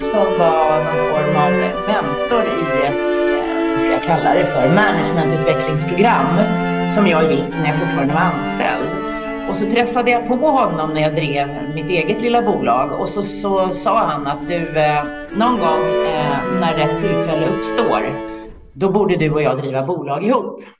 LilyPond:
<<
  \new Staff \with { instrumentName = "violin" } { \time 4/4 \tempo 4 = 104 d''1 | e''4 d''4 e''4 f''4~ | f''4 e''4 f''2~ | f''4 g''4 f''4 e''4~ |
e''4 fis''2.~ | fis''1~ | fis''2. d''4 | e''4. d''8 cis''2 | }
  \new Staff \with { instrumentName = "violin" } { \time 4/4 a'4 b'4 c''4 d''4~ | d''8 c''8 a'2. | g'2 a'2~ | a'4 ais'4 a'2~ |
a'1~ | a'1~ | a'2. b'4~ | b'4 a'8 gis'8 a'2 | }
  \new Staff \with { instrumentName = "viola" } { \time 4/4 fis'4. g'8 a'4 g'4~ | g'4 f'4 e'4 d'4~ | d'4 c'2.~ | c'4 cis'4 d'2 |
cis'4 d'2.~ | d'1~ | d'2~ d'8 e'8 fis'4 | b4 e'2. | }
  \new Staff \with { instrumentName = "cello" } { \time 4/4 d'8 cis'8 b4 fis4 b4 | c'4 d'4 cis'4 d'4 | b4 c'4 f2~ | f4 e4 f8 g8 a4~ |
a4 d2.~ | d1~ | d4 d'4. cis'8 b8 a8 | gis8 fis8 e4 a2 | }
>>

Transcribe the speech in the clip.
som var någon form av mentor i ett, eh, vad ska jag kalla det för, managementutvecklingsprogram som jag gick när jag fortfarande var anställd. Och så träffade jag på honom när jag drev mitt eget lilla bolag och så, så sa han att du, eh, någon gång eh, när rätt tillfälle uppstår, då borde du och jag driva bolag ihop.